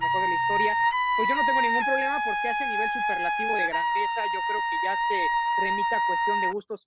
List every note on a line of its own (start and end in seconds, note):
0.00 0.92 A#5
0.92 1.36 B5
1.36 1.81 A#5
1.81 3.69 G#5
3.72 6.53 A#5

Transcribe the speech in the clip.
mejor de la historia, pues yo no tengo ningún problema porque a ese nivel superlativo de grandeza, yo creo que ya se remita a cuestión de gustos